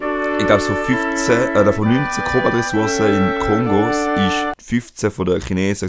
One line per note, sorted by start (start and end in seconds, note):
0.00 0.87 D4
0.00 0.87 F#4
0.00 1.81 A4
0.00 0.91 D5
0.87 1.78 C#4
0.87 1.79 E4
0.87 1.82 E5
1.81 2.72 B3
1.81 2.72 B4
1.81 2.71 D5
1.81 3.64 G5
2.71 3.64 C#4
2.71 4.54 A4
2.71 3.62 E5
3.64 4.54 D4
3.64 4.54 D5
3.64 4.54 F#5